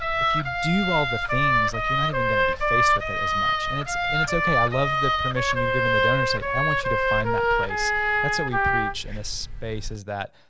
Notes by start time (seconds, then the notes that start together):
0.00 E5
0.44 F5
1.28 D5
1.73 D#5
2.12 C5
2.59 D5
2.99 D#5
3.85 F5
4.27 D5
4.70 D#5
5.35 C#5
5.55 C5
6.40 C#5
6.83 C5
7.24 A#4
7.69 G#4
8.51 G4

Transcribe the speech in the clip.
if you do all the things like you're not even going to be faced with it as much and it's and it's okay i love the permission you're giving the donor say i want you to find that place that's what we preach in this space is that